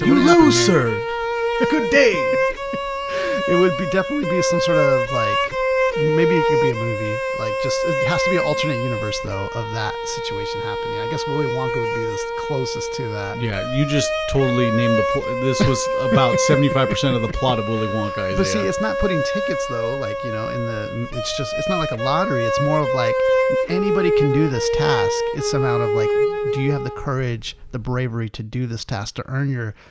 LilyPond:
\new Staff \with { instrumentName = "violin" } { \time 4/4 \tempo 4 = 71 f'4 ais'4. c''8 cis''4~ | cis''4 c''4 cis''8 c''8 ais'4 | c''2. ais'4~ | ais'1 |
dis''4 cis''4 c''2~ | c''8 cis''2.~ cis''8~ | cis''4 dis''4 cis''4 c''4 | gis'4 ais'4 gis'2 | }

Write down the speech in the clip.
It you wouldn't lose, sir. Good day. It would be definitely be some sort of like maybe it could be a movie. Like just it has to be an alternate universe though of that situation happening. I guess Willy Wonka would be the closest to that. yeah, you just totally named the plot. This was about seventy five percent of the plot of Willy Wonka. Isaiah. But see, it's not putting tickets though. Like you know, in the it's just it's not like a lottery. It's more of like anybody can do this task. It's some amount of like, do you have the courage, the bravery to do this task to earn your